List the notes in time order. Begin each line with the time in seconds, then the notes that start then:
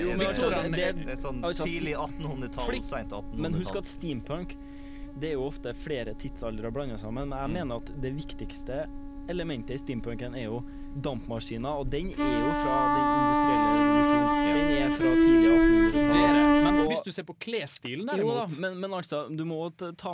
0.00 C#4
12.17 D4
14.99 E4
15.93 D4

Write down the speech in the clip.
Jo, men det, sånn- det- det er sånn altså, tidlig 1800-tall, seint 1800-tall. Men husk at steampunk det er jo ofte flere tidsaldre blanda sammen. Men jeg Mm. mener at det viktigste elementet i steampunken er jo dampmaskiner, og den er jo fra den industrielle revolusjonen. Ja. Den er fra tidlig 1800-tall. Det er det. Men Og- hvis du ser på klesstilen Jo derimot men, men altså, du må ta